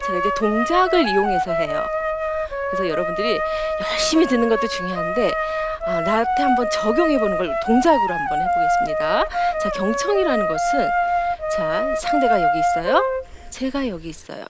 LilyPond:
\new Staff \with { instrumentName = "flute" } { \time 4/4 \tempo 4 = 145 cis''4 dis''4 e''8 gis''8 fis''8 e''8 | dis''2 cis''4 dis''4~ | dis''2 cis''2 | dis''2 e''4 fis''4 |
dis''2 e''8 fis''8 ais''8 gis''8 | fis''8 f''4 dis''4 f''8 dis''8 cis''8~ | cis''8 dis''4 f''2 dis''8~ | dis''4 f''2 c''4 | }